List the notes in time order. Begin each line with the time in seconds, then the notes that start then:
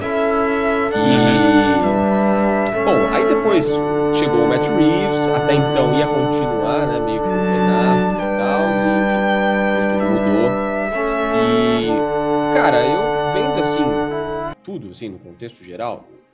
0.00 C#4 E4 A4 E5
0.91 D4 F#5
1.81 G3 B4 E5
2.72 A3 C#4 A4
3.62 D3 D4 F#5
7.23 F#3 A5
8.18 G3 B4 G5
9.99 E5
10.91 A3 C#4 A4
11.82 D3 D4 F#5
14.10 E4